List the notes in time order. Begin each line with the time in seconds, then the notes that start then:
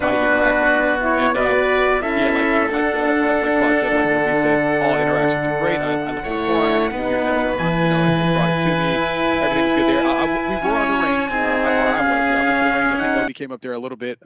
0.00 B3 D4 F#4 B4
1.00 E4 C#5
1.34 F#4 B4 D5
2.00 C#4 E4 A4 E5
2.68 D4 F#5
4.04 D3
6.23 A3 E4 C#5
6.90 B3 D#4 B4
7.57 E3 E4 G#5
8.93 E4
10.62 C#4 C#5
11.28 C4 D#4 G#4
11.64 F#5
11.95 C#4 F5
12.96 D#4 F#5